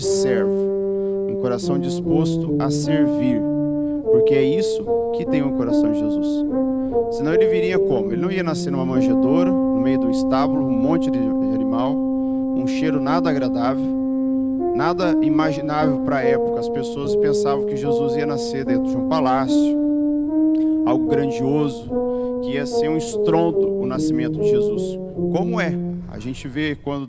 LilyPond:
\new Staff \with { instrumentName = "tuba" } { \time 4/4 \tempo 4 = 74 g2 f8 e8 d8 d'8~ | d'4 a4 ais8 c'8 d'4 | c'8 ais8 a8 g8 f4 c'4~ | c'1~ |
c'2 f'8 dis'8 cis'8 c'8 | ais4 gis4 ais4 c'4 | d'4 dis'4 ais4 b4 | ais8 gis8 g8 dis8 gis8 fis8 f4 | }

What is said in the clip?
servo, um coração disposto a servir, porque é isso que tem o coração de Jesus. Senão ele viria como? Ele não ia nascer numa manjedoura, no meio de um estábulo, um monte de animal, um cheiro nada agradável, nada imaginável para a época. As pessoas pensavam que Jesus ia nascer dentro de um palácio, algo grandioso, que ia ser um estrondo o nascimento de Jesus. Como é? A gente vê quando